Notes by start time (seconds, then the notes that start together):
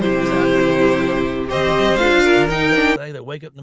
0.00 C3 E4 G4 C5
1.47 C4 G4 C5 D#5
1.96 D4 F4 F5
2.23 A#4
2.49 D#4 G5
2.75 D4